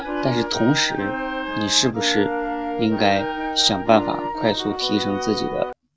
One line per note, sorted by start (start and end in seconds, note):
0.00 0.51 D4
0.00 0.51 F4
0.00 0.25 B4
0.00 0.48 G#5
0.25 0.97 A#4
0.51 0.99 D#4
0.51 1.94 D#4
0.51 1.43 G5
0.97 1.46 C4
0.97 1.92 C5
1.43 1.93 G#3
1.43 1.91 G#5
1.93 2.87 A#3
1.93 2.88 D4
1.93 4.78 A#4
1.93 2.89 F5
2.87 3.34 D#3
2.87 3.82 D#4
2.87 3.85 G5
3.36 3.83 D#4
3.82 4.32 D4
3.82 4.30 F4
3.82 4.56 A#5
4.33 4.79 D#4
4.33 4.55 D#4
4.55 5.73 F#4
4.55 5.73 F#5
4.78 5.73 B3
4.78 5.73 D#5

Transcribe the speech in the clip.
但是同时，你是不是应该想办法快速提升自己的